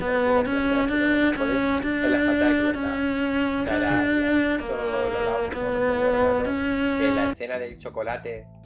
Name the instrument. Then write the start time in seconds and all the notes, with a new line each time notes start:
cello
0.00 B3
0.45 C#4
0.88 D4
1.36 C#4
1.82 D4
2.74 C#4
3.68 D4
4.59 A#3
5.53 B3
6.45 C#4